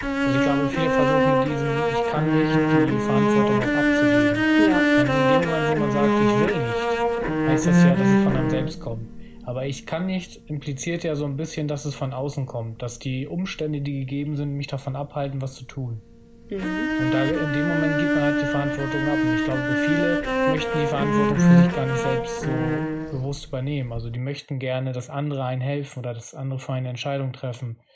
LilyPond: \new Staff \with { instrumentName = "cello" } { \time 4/4 \tempo 4 = 83 cis'4 c'4 ais4 dis4 | gis4 d'4 dis'8 d'8 c'8 ais8 | gis4 ais4 dis8 f8 g8 dis8 | ais1~ |
ais1~ | ais2. dis'4 | d'2 dis'4 d'4 | c'8 ais8 gis8 f8 ais4 dis4 | }